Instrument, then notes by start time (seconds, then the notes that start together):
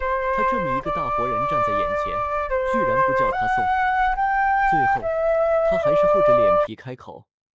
flute
0.00 C5
0.84 D5
2.50 C5
3.31 F#5
4.15 G5
5.01 E5
5.83 D5